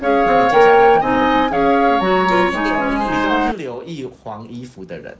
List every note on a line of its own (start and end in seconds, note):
0.00 0.25 C#4
0.00 0.49 G#4
0.00 1.00 C#5
0.00 0.51 F5
0.26 0.51 C4
0.49 1.01 A#3
0.49 1.00 A#4
0.49 1.02 G5
1.00 1.51 C4
1.00 1.49 D#4
1.00 1.50 D#5
1.00 1.52 G#5
1.49 2.00 C#4
1.49 2.00 G#4
1.49 2.99 C#5
1.49 1.99 F5
1.99 2.51 F#3
1.99 2.26 F#4
1.99 2.50 A#5
2.27 2.53 F4
2.51 3.52 G#3
2.51 2.77 D#4
2.51 3.27 G#5
2.77 3.03 C#4
2.99 3.52 D#4
2.99 3.49 C5
3.27 3.52 F#5